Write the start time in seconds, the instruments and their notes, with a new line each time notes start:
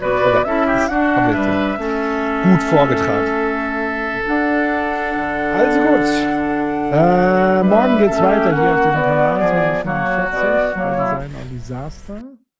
0.00 bassoon B3, clarinet F#4, oboe B4, flute D5
0.44 bassoon C#4, clarinet E4, oboe A4, flute E5
0.66 oboe G4
0.88 bassoon D4, clarinet D4, oboe F#4, flute F#5
1.32 bassoon G3, oboe B4, flute E5
1.77 bassoon A3, clarinet C#4, oboe A4
4.24 clarinet D4, bassoon D4, flute F#5
5.15 bassoon D3
7.14 oboe F#4
7.59 bassoon G3, oboe B4, flute E5
8.06 bassoon A3, clarinet C#4, oboe A4
8.27 oboe G4
8.50 bassoon A#3, oboe F#4, flute F#5
8.93 bassoon B3, clarinet B3, flute D5
9.39 bassoon F3, oboe G#4
9.83 bassoon F#3, clarinet A#3, oboe F#4, flute C#5
10.31 bassoon B2, clarinet B3, flute D5
10.74 bassoon F#3, clarinet A#3, flute C#5
10.97 oboe E4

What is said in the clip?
eigentlich? Aber das haben wir jetzt ja gut vorgetragen. Also gut. Äh, morgen geht es weiter hier auf diesem Kanal 2045 bei Design on Disaster.